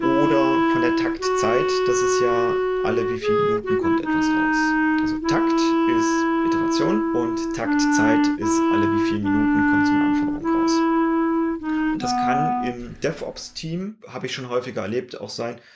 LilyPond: \new Staff \with { instrumentName = "clarinet" } { \time 4/4 \tempo 4 = 150 e'2. fis'4~ | fis'1 | gis'4 fis'8 e'8 dis'2~ | dis'4 e'2.~ |
e'2. d'4~ | d'4 e'2 d'4~ | d'2 e'2~ | e'4 dis'4 b2 | }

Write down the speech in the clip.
oder von der Taktzeit, das ist ja alle wie viele Minuten kommt etwas raus. Also Takt ist Iteration und Taktzeit ist alle wie viele Minuten kommt so eine Anforderung raus. Und das kann im DevOps-Team, habe ich schon häufiger erlebt, auch sein,